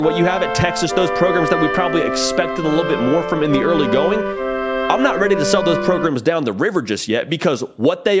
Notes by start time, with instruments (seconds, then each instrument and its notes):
0.00 bassoon A3, clarinet A4, oboe C5, flute F5
0.86 bassoon B3, clarinet G4, oboe D5
1.71 bassoon C4, flute E5
2.20 oboe C5
2.61 bassoon F3, clarinet A4, flute D5
3.47 bassoon G3, clarinet G4, oboe B4
4.35 bassoon C4, oboe C5, flute E5
5.21 bassoon G3, oboe B4, flute D5
5.67 clarinet F4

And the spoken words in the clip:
what you have at Texas, those programs that we probably expected a little bit more from in the early going, I'm not ready to sell those programs down the river just yet because what they